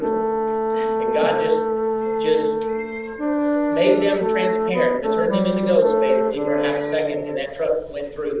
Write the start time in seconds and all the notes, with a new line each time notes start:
0.00 A3
3.17 D4
4.19 A3
4.72 B3
5.02 A3
5.28 G3
5.81 A3
6.33 D3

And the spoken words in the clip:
them. And God just, just made them transparent and turned them into ghosts basically for a half a second, and that truck went through